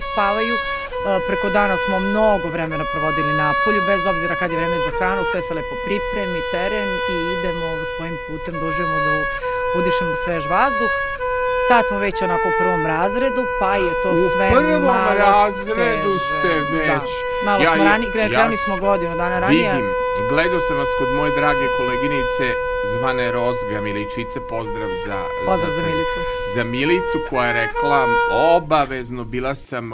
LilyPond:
\new Staff \with { instrumentName = "oboe" } { \time 4/4 \tempo 4 = 67 cis''4 b'2 cis''4~ | cis''4 b'8 ais'8 b'2~ | b'4. cis''4 b'4 cis''8~ | cis''8 b'4 a'4 b'4.~ |
b'4. cis''4. b'4~ | b'8 cis''8 b'2.~ | b'2.~ b'8 ais'8 | b'2 ais'8 gis'8 ais'4 | }